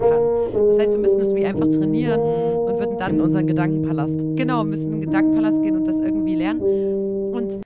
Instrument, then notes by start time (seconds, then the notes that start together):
tuba
0.00 A#3
0.53 G#3
1.02 G3
1.53 D#3
2.05 A#3
3.07 D#3
5.07 D#4
6.59 G3